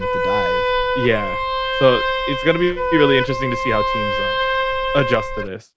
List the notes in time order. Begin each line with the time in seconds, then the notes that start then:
0.00 B4
1.09 C5
2.76 B4
3.27 C5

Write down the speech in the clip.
with the dive. Yeah, so it's gonna be really interesting to see how teams um adjust to this,